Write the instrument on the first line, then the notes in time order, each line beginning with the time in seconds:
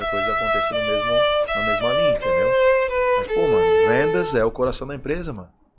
violin
0.00 E5
0.72 D5
1.47 E5
1.80 D5
2.21 C5
2.88 B4
3.28 A4